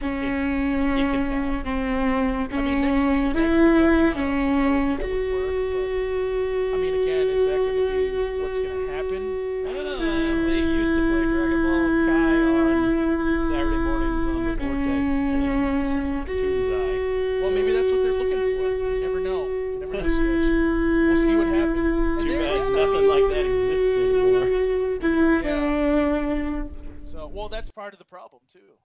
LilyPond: \new Staff \with { instrumentName = "viola" } { \time 4/4 \tempo 4 = 72 cis'2 c'4 cis'4 | e'4 cis'4 fis'2~ | fis'1 | e'1~ |
e'4. cis'2 fis'8~ | fis'1 | e'2. g'4 | fis'2 e'8 d'4. | }